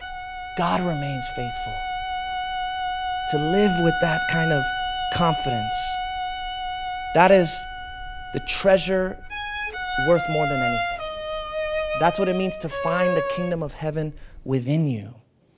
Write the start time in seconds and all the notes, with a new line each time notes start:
0.00 F#5
9.29 G#5
9.73 F#5
10.14 F5
10.98 D#5
12.70 C#5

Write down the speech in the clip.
God remains faithful to live with that kind of confidence. That is the treasure worth more than anything. That's what it means to find the kingdom of heaven within you.